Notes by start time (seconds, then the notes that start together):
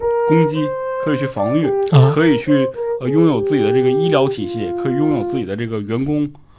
0.00 A#4
0.54 C5
1.36 D5
1.63 G4
1.90 A4
2.18 A#4
2.47 C5
2.74 A#4
3.03 G#4
3.29 G4
4.36 F4